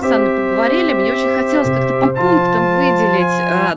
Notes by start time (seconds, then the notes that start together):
0.00 C4 G4 C5 E5
1.64 C3
2.14 F3 F4 A5
3.19 G#5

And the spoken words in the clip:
с Анной поговорили. Мне очень хотелось как-то по пунктам выделить э,